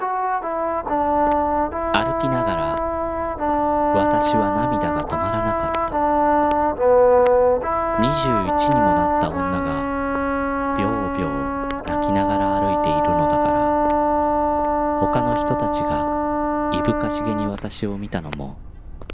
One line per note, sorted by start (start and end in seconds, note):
0.00 0.42 F#4
0.42 0.84 E4
0.88 1.71 D4
1.71 3.38 E4
3.38 5.07 D4
5.10 5.91 E4
5.91 6.75 D4
6.76 7.60 B3
7.62 8.45 E4
8.45 9.30 D4
9.30 11.84 C#4
11.84 17.54 D4